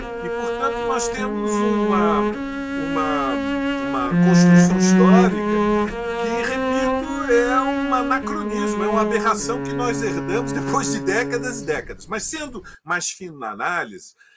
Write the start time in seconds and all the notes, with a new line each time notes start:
0.00 A#3
1.16 G#3
2.33 C#4
4.11 F3
4.70 F#3
5.29 G#3
5.89 A#3
6.47 C4
7.04 C#4
8.21 G#3
9.39 C#3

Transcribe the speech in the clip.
E, portanto, nós temos uma, uma, uma construção histórica que, repito, é um anacronismo, é uma aberração que nós herdamos depois de décadas e décadas. Mas, sendo mais fino na análise,